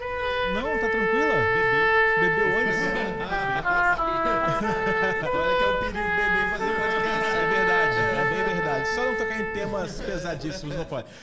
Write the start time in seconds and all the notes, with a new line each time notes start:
0.00 B4
0.63 A4
3.28 G4
3.63 F4
3.96 E4
4.62 A4
5.24 B4
5.93 G#4
6.59 A4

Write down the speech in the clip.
Não. Não, tá tranquila? Bebeu. Bebeu antes? Eu nem sabia que ia participar, cara. Olha que é o perigo beber e fazer podcast. É verdade, é bem verdade. Só não tocar em temas pesadíssimos, não pode.